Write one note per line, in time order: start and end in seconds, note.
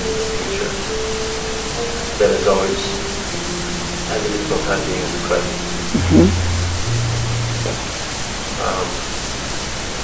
0.00 0.44 A3
0.45 0.85 G3
0.85 1.74 A3
1.74 2.18 A#3
2.20 2.64 A3
2.64 3.30 G3
3.31 4.19 F3
4.20 5.07 D#3
5.07 5.94 F3
5.94 6.82 F2
6.84 7.72 A#2